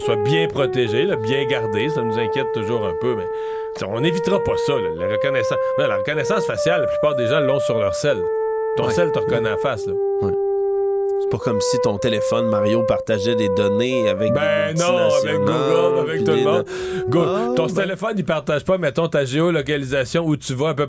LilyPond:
\new Staff \with { instrumentName = "horn" } { \time 4/4 \tempo 4 = 108 gis'4 fis'8 gis'8 a'2~ | a'2. ais'4~ | ais'4 c''2 ais'8. d''16~ | d''2~ d''8 a'4.~ |
a'4. g'2~ g'8~ | g'8 b'4 c''2 b'8~ | b'4 c''8 d''4 c''4 b'8 | a'4 g'4 fis'2 | }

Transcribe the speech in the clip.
soient bien protégées, bien gardées. Ça nous inquiète toujours un peu, mais on n'évitera pas ça. la, reconnaissance, la reconnaissance faciale, la plupart des gens l'ont sur leur sel. Ton sel te reconnaît en face. Là. C'est pas comme si ton téléphone, Mario, partageait des données avec ben des non, avec Google, avec tout le monde. Ah, ton ben téléphone, il partage pas, mettons, ta géolocalisation où tu vas un peu